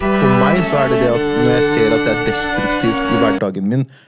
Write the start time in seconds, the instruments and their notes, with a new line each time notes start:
0.00 cello G3, viola G4, violin B4 E5
0.54 cello A3, viola C#4, violin A4
1.12 cello D3, viola D4, violin F#5
2.28 cello D4
2.53 violin B4
2.81 cello A#3, viola C#4, violin C#5